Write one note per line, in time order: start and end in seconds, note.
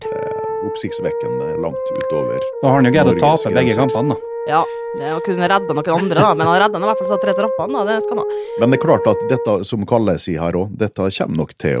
0.01 0.86 A4
0.86 1.70 A#4
1.70 2.52 C5
2.52 3.35 A#4
3.35 4.19 A4
4.19 5.88 A#4
5.92 6.76 G#4
6.76 7.61 C5
7.61 8.44 G#4
8.44 9.49 A#4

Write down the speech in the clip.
Det er er Oppsiktsvekkende langt utover Da har han jo greid å tape tape begge kampene, da. Ja, det kunne redda noen andre, da, men han redda i hvert fall så tre trappene, da. Det skal han ha. Men det er klart at dette, som Kalle sier her òg, dette kommer nok til